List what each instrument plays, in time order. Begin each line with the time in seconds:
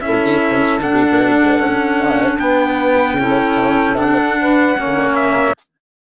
0.00 cello C#4, clarinet E4, saxophone A4, trumpet E5
0.80 cello D4, clarinet D4, trumpet F#5
1.59 cello C#4
2.38 cello B3, saxophone B4, trumpet G5
3.18 cello C#4, clarinet E4, saxophone A4
3.97 cello D4, clarinet D4, trumpet F#5
4.40 saxophone B4
4.75 cello A#3, clarinet C#4, saxophone C#5
5.15 trumpet E5